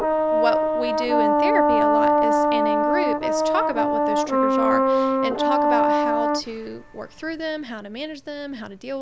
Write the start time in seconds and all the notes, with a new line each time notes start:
0.00 D#4
1.07 D4
3.20 D#4
3.74 D4
4.27 C4
5.35 D4